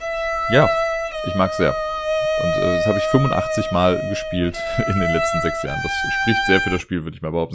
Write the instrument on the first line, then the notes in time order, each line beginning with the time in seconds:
violin
0.00 E5
1.11 D#5
4.53 E5
5.66 G5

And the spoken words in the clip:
ja, ich mag sehr. Und äh, das habe ich 85 Mal gespielt in den letzten sechs Jahren. Das spricht sehr für das Spiel, würde ich mal behaupten.